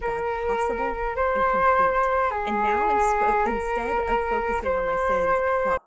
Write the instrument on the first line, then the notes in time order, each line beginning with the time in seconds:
flute
0.01 A#4
1.15 C5
2.31 G#4
3.46 A#4
4.64 C5